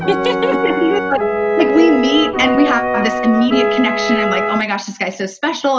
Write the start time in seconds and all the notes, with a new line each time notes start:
0.00 F#3 C#4 A#4 F#5
1.17 G#3 G#4 B4 E5
1.75 A#3
2.32 B3 F#4 D#5
3.49 G#3 G#4 E5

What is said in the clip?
he was like like we meet and we have this immediate connection. I'm like, oh my gosh, this guy's so special.